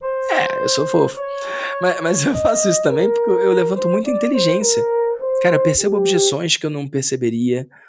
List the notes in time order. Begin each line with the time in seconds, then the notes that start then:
0.01 C5
1.15 C#5
2.32 D#5
2.88 A#4
3.74 C5
4.05 D5
4.33 C5
4.60 A#4
5.19 C5
5.78 G4